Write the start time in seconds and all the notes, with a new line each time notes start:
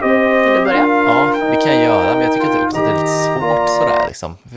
0.00 C4 G4 C5 D#5
0.65 F4 A#4 F5
0.71 D4
1.33 D#4 G5
2.39 F4
2.71 D#3 G4 D#5 A#5
3.39 A#3 F4 D5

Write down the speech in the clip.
Vill du börja? Ja, det kan jag göra, men jag tycker att det också att det är lite svårt sådär. Liksom.